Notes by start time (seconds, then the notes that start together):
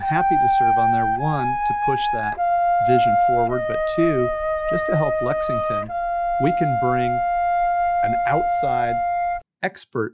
0.00 G5
1.17 G#5
2.36 F5
3.49 D#5
5.88 F5